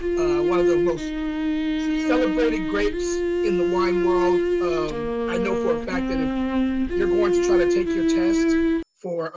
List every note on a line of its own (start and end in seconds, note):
0.00 0.96 F4
0.96 2.92 D#4
2.92 4.89 F4
4.89 5.87 A#3
5.89 6.88 C4
6.89 7.86 F4
7.86 8.83 E4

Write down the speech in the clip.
uh, one of the most celebrated grapes in the wine world. Um, I know for a fact that if you're going to try to take your test for